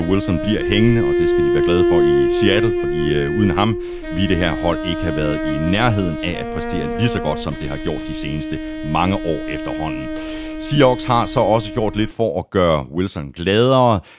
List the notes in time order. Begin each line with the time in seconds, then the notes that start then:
0.00 D#4
0.58 F4
4.02 D#4
6.32 A#3
7.51 D#4